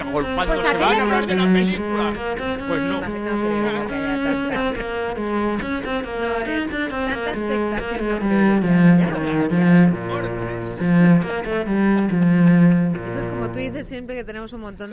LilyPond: \new Staff \with { instrumentName = "cello" } { \time 4/4 \tempo 4 = 139 cis'8 c'8 ais4 gis4 fis4 | gis4 ais8 c'8 cis'4 gis4~ | gis4 cis'4. c'8 ais4 | gis4 cis'8 c'8 ais4 dis'8 d'8 |
c'8 ais8 gis4 ais8 gis8 g4 | f4 dis4 f4 ais,4~ | ais,4 f4 ais8 a8 g4 | f2 ais,2 | }